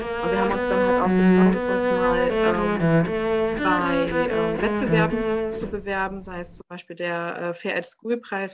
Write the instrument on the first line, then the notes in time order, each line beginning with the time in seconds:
cello
0.00 A#3
0.52 B3
1.04 F#3
1.53 B3
2.29 A3
2.55 G#3
2.79 E3
3.06 A3
3.58 D4
3.81 C#4
4.10 B3
4.29 A3
4.61 G#3
4.88 E3
5.09 A3